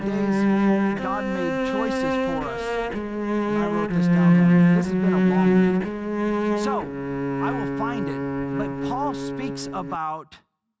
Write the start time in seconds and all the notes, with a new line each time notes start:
0.00 G3
0.98 C4
2.41 A#3
2.93 G#3
3.88 F3
4.83 F#3
5.83 G#3
6.81 C#3